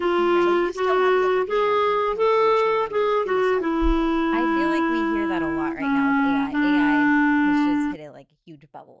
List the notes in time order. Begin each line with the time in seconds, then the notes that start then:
0.00 F4
0.74 F#4
1.47 G#4
2.16 A4
2.90 G#4
3.25 F#4
3.60 E4
5.77 C#4
6.50 D4